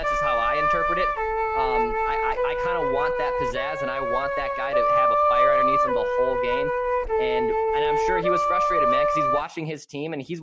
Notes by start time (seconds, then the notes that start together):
0.02 D5
1.16 A4
2.35 B4
3.53 C#5
4.71 D5
5.87 B4
7.08 A4
8.22 D5